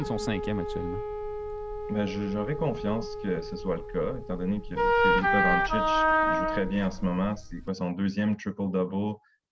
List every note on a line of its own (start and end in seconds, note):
0.00 4.76 G#4
4.76 5.22 A#4
5.22 5.68 G4
5.68 6.63 D#4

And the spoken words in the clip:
Ils sont cinquièmes actuellement. Ben, j'aurais confiance que ce soit le cas, étant donné que Luka Doncic joue très bien en ce moment. C'est quoi son deuxième triple-double